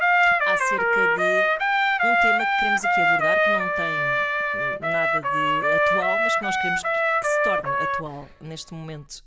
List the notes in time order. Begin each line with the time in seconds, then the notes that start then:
0.00 F5
0.40 D5
0.60 C5
0.78 A#4
1.18 D#5
1.59 G5
1.99 F5
2.39 G5
2.83 F5
3.20 D#5
3.59 D5
4.82 E5
5.23 C#5
5.62 D5
6.01 E5
6.42 F#5
6.83 E5
7.23 D5
7.64 C#5